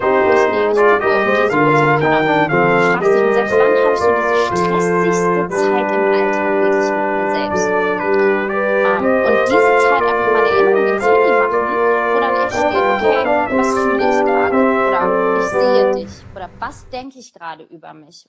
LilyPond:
<<
  \new Staff \with { instrumentName = "trumpet" } { \time 4/4 \tempo 4 = 120 c''4. d''8 dis''4 f''4 | g''4 f''4 dis''2 | d''4 c''2 b'4~ | b'2. d''4 |
b'4 d''4 dis''4 f''4 | d''4. dis''8 f''4 d''4~ | d''4 g''4. f''8 e''8 d''8 | g''8 f''8 e''4 d''2 | }
  \new Staff \with { instrumentName = "horn" } { \time 4/4 g'4 gis'4 ais'8 c''8 ais'4~ | ais'4 a'4 ais'4 c''4 | ais'4 a'2 g'4~ | g'2. a'4 |
g'4 b'4 c''2 | ais'2 c''4 ais'4~ | ais'8 c''8 d''8 b'8 c''8 d''8 g'4~ | g'2 a'4 g'4 | }
  \new Staff \with { instrumentName = "trombone" } { \time 4/4 dis'4. f'8 g'4 f'4 | dis'8 d'8 c'4 g'4 f'4~ | f'2. d'4~ | d'1~ |
d'4 g'2 f'4~ | f'4 g'4 f'2~ | f'4 d'8 f'8 dis'16 e'16 d'8 c'4 | d'4 c'2 b4 | }
  \new Staff \with { instrumentName = "tuba" } { \time 4/4 c'8 ais8 gis4 g8 gis8 d4 | dis4 f4 g4 a4 | ais4 f2 g4~ | g2. fis4 |
g2 c'8 ais8 a4 | ais8 a8 g4 a4 ais4~ | ais4 b8 g8 a8 b8 c'4 | b4 c'4 fis4 g4 | }
>>